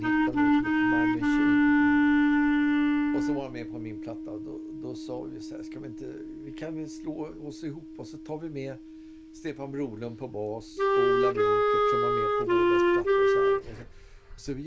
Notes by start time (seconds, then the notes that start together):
0.00 D#4
0.33 D4
0.61 D#4
1.18 D4
3.42 D#4
10.77 G4
11.34 G#4
12.46 F4
13.03 G4